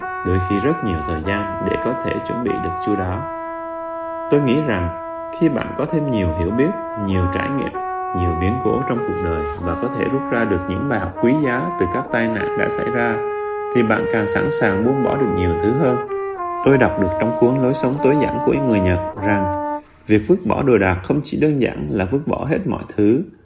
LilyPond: \new Staff \with { instrumentName = "trombone" } { \time 4/4 \tempo 4 = 97 fis'2 e'2 | fis'4 e'2.~ | e'4. dis'4 e'4 cis'8~ | cis'8 fis'2 gis'4 cis'8~ |
cis'2 dis'8 f'4 dis'8 | gis'2~ gis'8 ais'4. | gis'2 g'8 f'8 dis'4~ | dis'4 d'4 dis'4 d'4 | }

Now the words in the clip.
đôi khi rất nhiều thời gian để có thể chuẩn bị được chu đáo. Tôi nghĩ rằng khi bạn có thêm nhiều hiểu biết, nhiều trải nghiệm, nhiều biến cố trong cuộc đời và có thể rút ra được những bài học quý giá từ các tai nạn đã xảy ra, thì bạn càng sẵn sàng buông bỏ được nhiều thứ hơn. Tôi đọc được trong cuốn Lối sống tối giản của người Nhật rằng việc vứt bỏ đồ đạc không chỉ đơn giản là vứt bỏ hết mọi thứ